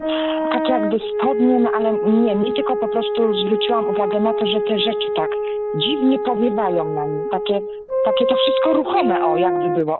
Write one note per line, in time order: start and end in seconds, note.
0.00 0.96 D#4
0.99 7.87 G#4
7.88 8.84 C5
8.84 9.80 F4